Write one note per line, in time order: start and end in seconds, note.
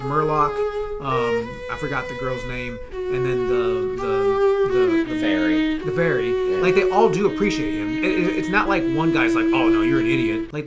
0.00 1.07 G#4
1.10 1.44 A#4
1.44 2.88 B4
2.92 3.97 F#4
3.97 4.69 G4
4.69 4.87 F#4
4.87 5.05 E4
5.06 5.78 D#4
5.80 7.25 F#4
7.25 8.65 D#4
8.65 10.46 E4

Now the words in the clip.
morlock um i forgot the girl's name and then the the the the Fairy. the fairy, Yeah. like they all do appreciate him. It, it- it's not like one guy's like, "Oh no, you're an idiot." Like